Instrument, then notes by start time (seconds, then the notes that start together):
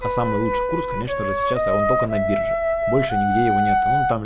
flute
0.00 B4
1.07 C#5
1.54 D#5
2.08 E5
3.09 F#5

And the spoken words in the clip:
А самый лучший курс, конечно же, сейчас а он только на бирже. Больше нигде его нет. Ну, там